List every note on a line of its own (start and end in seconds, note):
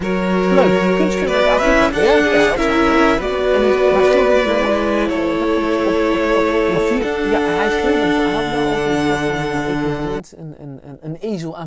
0.00 1.24 F#3
0.00 1.62 F#4
0.00 1.26 A#4
0.00 1.27 C#5
1.26 1.60 B3
1.26 1.90 B4
1.26 1.58 D5
1.58 1.91 C#4
1.58 1.93 E4
1.58 1.90 E5
1.91 2.54 D4
1.91 2.56 D4
1.91 2.23 A4
1.91 2.56 F#5
2.23 2.55 G#4
2.56 3.18 C#4
2.56 3.20 E4
2.56 3.16 A#4
2.56 3.20 E5
3.16 4.45 B3
3.16 4.45 F#4
3.16 5.08 B4
3.16 5.09 D5
4.45 5.09 G#3
4.45 7.00 E4
5.09 7.00 A3
5.09 10.20 A4
5.09 7.00 C#5
7.01 10.20 D4
7.01 8.31 D4
7.01 10.20 F#5
8.31 10.20 D3